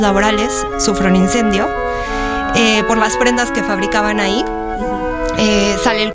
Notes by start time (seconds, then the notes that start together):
0.00 C4 G#4 D#5 G#5
0.67 C#4 C#5 F5
1.73 B3
2.04 A3 C#4 F#5
2.40 G#3
2.71 A3 F#4 A5
3.09 B3
3.39 C#4 E4 G#5
3.77 B3
4.10 A3 F#5
4.77 B3 D#4 B4
5.11 E5
5.45 E3 G#4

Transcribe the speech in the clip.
laborales sufre un incendio, eh, por las prendas que fabricaban ahí, eh, sale el